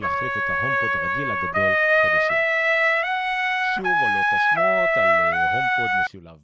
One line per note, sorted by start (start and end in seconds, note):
0.01 1.53 C#5
1.53 2.29 D#5
2.29 3.03 E5
3.03 3.79 F#5
3.83 4.56 G#5
4.56 5.32 E5
5.32 6.07 F#5